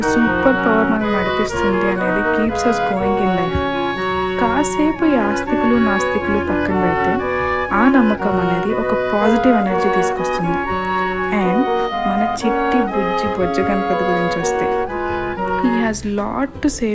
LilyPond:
<<
  \new Staff \with { instrumentName = "flute" } { \time 4/4 \tempo 4 = 121 ais'2 dis''4 cis''4 | dis''4 f''4 fis''4 gis''4 | ais''2 gis''4 a''8 gis''8~ | gis''4. fis''4 gis''4.~ |
gis''8 fis''4 dis''4 f''4 fis''8~ | fis''8 gis''4 ais''4 gis''8 fis''4 | f''4 fis''4 gis''4 f''4~ | f''4 fis''4 gis''4 ais''4 | }
  \new Staff \with { instrumentName = "oboe" } { \time 4/4 fis'2 b'4 ais'8 gis'8 | fis'4 b'4 cis''2~ | cis''2~ cis''8 b'8 cis''4~ | cis''4 b'8 a'4 d''4 cis''8 |
b'8 ais'4 b'2 cis''8~ | cis''8 dis''8 cis''2 dis''4~ | dis''4 cis''4 dis''4 cis''4~ | cis''2 b'4 ais'8 gis'8 | }
  \new Staff \with { instrumentName = "clarinet" } { \time 4/4 dis'4 cis'4 gis'8 fis'8 f'4 | dis'4 gis'4 fis'4. f'8 | fis'2 f'4 fis'4~ | fis'8 f'4 fis'2 f'8~ |
f'8 fis'2 gis'4 fis'8~ | fis'4 f'8 fis'2~ fis'8 | b4 cis'4 gis'2~ | gis'4 fis'4 f'4 fis'4 | }
  \new Staff \with { instrumentName = "bassoon" } { \time 4/4 dis8 f8 fis4 gis4 ais4 | b8 ais8 gis4 ais8 fis8 cis'4 | fis2 cis'4 d'8 cis'8 | b8 cis'8 d'4 cis'8 b4 cis'8~ |
cis'8 fis4 b4 ais8 gis8 ais8~ | ais8 b8 cis'8 fis4. b8 ais8 | gis4 ais4 c'4 cis'4 | b4 ais4 gis4 fis4 | }
>>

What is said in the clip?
సూపర్ పవర్ మనల్ని నడిపిస్తుంది అనేది keeps us going in life కాసేపు ఈ ఆస్తికులు నాస్తికులు పక్కన పెడితే ఆ నమ్మకం అనేది ఒక పాజిటివ్ ఎనర్జీ తీసుకొస్తుంది. అండ్ మన చిట్టి బుజ్జి బొజ్జ గణపతి గురించి వస్తే he has lot to say